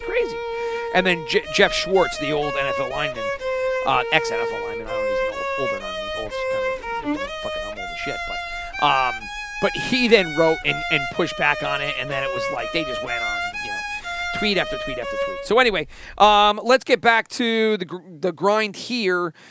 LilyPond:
\new Staff \with { instrumentName = "violin" } { \time 4/4 \tempo 4 = 124 ais'2. dis''4 | f''8 dis''8 cis''4 dis''8 cis''8 c''4 | ais'2 c''4 cis''4 | dis''4 c''4 ais'8 d'16 cis''16 dis''4 |
f''2 g''4 gis''4~ | gis''4 fis''4 f''4 dis''4~ | dis''4 cis''4 dis''4 f''4 | gis''4 f''4 dis''4 cis''4 | }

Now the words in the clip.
crazy. And then J- Geoff Schwartz, the old NFL lineman, uh, ex NFL lineman. I don't know if he's an old, or not. I mean, old's kind of a you know fucking I'm old as shit, but um, but he then wrote and and pushed back on it, and then it was like they just went on you know tweet after tweet after tweet. So anyway, um, let's get back to the gr- the grind here.